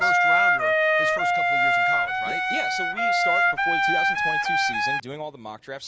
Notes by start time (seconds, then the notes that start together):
0.00 F5
0.59 D#5
1.18 F5
2.07 F#5
2.96 F5
3.56 G5
4.14 G#5
4.44 G5
4.73 G#5